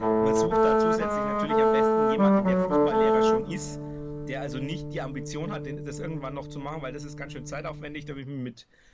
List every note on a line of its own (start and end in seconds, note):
0.00 0.48 A2
0.50 0.98 A3
0.99 1.47 G#3
1.48 2.17 A3
2.17 2.41 G3
2.43 2.67 F#3
2.68 2.89 D3
2.89 3.38 A3
3.38 8.20 D3